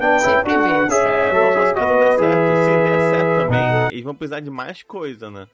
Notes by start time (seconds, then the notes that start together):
0.00 B3 D4 B4 G5
0.22 C#4 E4
0.43 D4 F#4 A4 F#5
0.67 B4
0.87 C#4 G#4 C#5 E5
1.30 F#3 A4
1.55 G#4
1.75 B3 F#4 B4 D#5
2.17 E3 G#4 E5
3.48 B2 D#4 F#5
3.70 A4